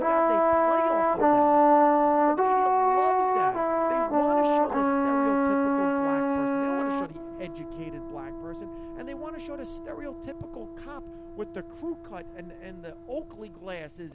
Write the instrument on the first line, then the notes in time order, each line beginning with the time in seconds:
trombone
0.00 E4
1.20 D4
2.36 F#4
3.53 E4
4.10 D4
4.73 C#4
7.07 E4